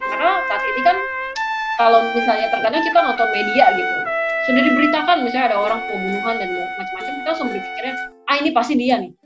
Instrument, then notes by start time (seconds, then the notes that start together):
trumpet
0.00 C5
1.35 A5
1.78 G5
2.73 A5
2.96 G5
3.17 F#5
4.05 E5
4.95 F#5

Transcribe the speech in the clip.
Karena saat ini kan kalau misalnya terkadang kita nonton media gitu. Sudah diberitakan misalnya ada orang pembunuhan dan macam-macam kita langsung berpikirnya ah ini pasti dia nih.